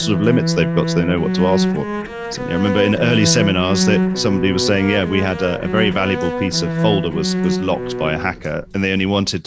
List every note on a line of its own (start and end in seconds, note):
0.00 1.16 E3
1.16 1.75 F#3
1.76 2.05 G#3
2.06 2.36 A#3
2.36 2.95 B3
2.96 3.55 E3
3.56 4.14 F#3
4.14 4.72 B2
4.72 5.02 A#3
5.04 5.29 G#3
5.29 5.59 A#3
5.64 5.92 F#3
5.92 6.51 B3
6.51 7.10 E3
7.13 7.71 F#3
7.71 8.31 B2